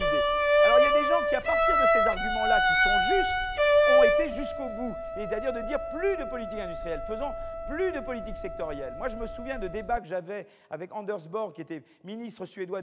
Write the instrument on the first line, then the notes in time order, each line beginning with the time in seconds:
violin
0.00 D5
1.44 E5
2.16 F#5
3.57 D5
4.28 E5